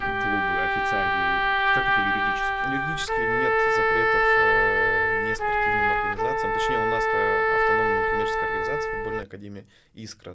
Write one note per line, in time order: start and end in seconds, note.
0.00 3.07 G4
3.07 5.38 A4
5.39 6.16 G#4
6.17 9.23 A4